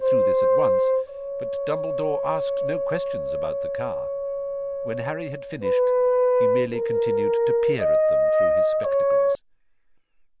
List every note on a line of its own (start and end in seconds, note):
0.00 1.06 C5
1.06 5.61 C#5
5.61 6.68 B4
6.71 7.78 A#4
7.78 8.83 D#5
8.83 9.35 C#5